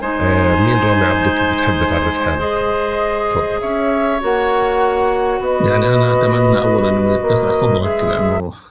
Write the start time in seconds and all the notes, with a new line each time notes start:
0.00 G#3 D#4 C5 G#5
2.38 G#4 D#5
3.60 C#4 C#5 E5
4.20 A#3 F#4 F#5
5.39 B3 B4 D#5
7.22 A#3
7.80 G#3 G#4 E5